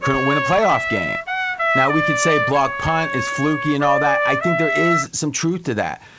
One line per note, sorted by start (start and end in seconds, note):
0.01 0.61 C#5
0.61 1.24 E5
1.26 1.58 F#5
1.58 1.88 E5
1.88 2.51 D5
2.52 3.79 C#5
3.79 4.40 D5
4.40 5.04 E5